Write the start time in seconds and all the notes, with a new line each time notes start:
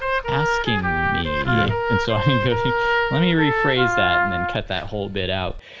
0.00 C5
0.24 A#4
0.65 G#4
0.82 G4
1.24 C5
1.45 F4
1.69 A#4
2.08 C5
2.50 A#4
3.37 A4
3.75 F4